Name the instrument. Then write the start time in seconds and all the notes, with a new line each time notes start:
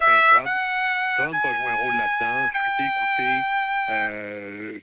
trumpet
0.00 E5
0.44 F#5
1.31 G#5
2.53 G5